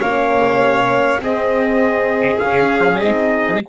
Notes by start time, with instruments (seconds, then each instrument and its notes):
0.00 double bass A#3, horn C#4, violin C#5, trumpet F5
1.19 horn C4, double bass C4, violin G#4, trumpet D#5
2.39 horn C#4, double bass C#4, trumpet F5
3.00 double bass C4, horn D#4, trumpet D#5